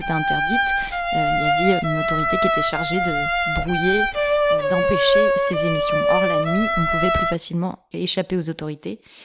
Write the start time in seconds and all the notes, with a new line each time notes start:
0.00 G5
0.91 F5
1.83 E5
2.72 F5
3.67 G5
4.14 D5
4.60 C#5
5.53 D5
6.44 E5